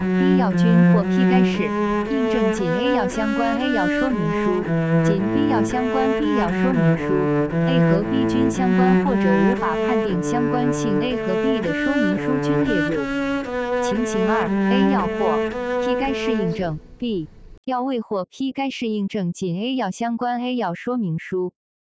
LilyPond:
\new Staff \with { instrumentName = "cello" } { \time 4/4 \tempo 4 = 116 fis4 f4 fis4 gis4 | a4 b4 cis'4 d'4 | gis4 e4 a,4 a4 | gis8 fis8 e8 d4 e4 a,8~ |
a,8 fis4 g4 a4 d8~ | d4. a4 d'4 d8~ | d8 d'8 cis'4 b4 a4 | g4 a4 b4 a4 | }